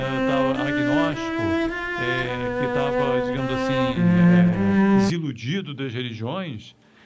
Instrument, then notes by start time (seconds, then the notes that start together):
cello
0.00 C4
0.56 D4
1.13 E4
1.69 F4
2.26 B3
3.38 C4
3.95 F3
4.55 G3